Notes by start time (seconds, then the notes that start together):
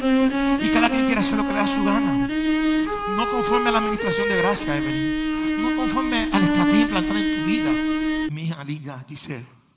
0.00 C4
0.30 C#4
0.58 D#4
0.88 C4
1.17 C#4
2.29 D#4
2.86 G#4
3.99 A#4
4.59 D#4
6.32 D4
6.88 D#4